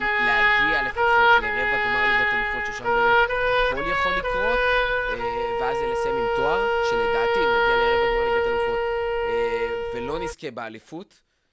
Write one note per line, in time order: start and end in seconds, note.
0.00 0.93 G#4
0.96 1.41 A#4
1.41 2.81 G#4
2.84 3.28 A#4
3.28 3.75 B4
3.76 4.23 C#5
4.23 5.17 B4
5.18 10.33 A#4